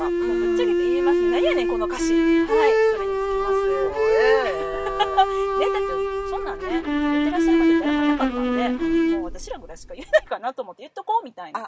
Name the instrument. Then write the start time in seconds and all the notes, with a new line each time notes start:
viola
0.00 F4
1.98 E4
2.48 A4
2.95 G4
3.95 A4
4.40 G4
6.60 F#4
6.70 E4
6.85 D4
7.35 E4
7.82 D4
8.18 C4
8.29 B3
8.79 E4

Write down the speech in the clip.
ことがもうぶっちゃけて言います。何やねんこの歌詞。はい。それにつきます。怖えねだってそんなんね言ってらっしゃる方誰もいなかったんでうん。もう私らぐらいしか言えないかなと思って言っとこうみたいな。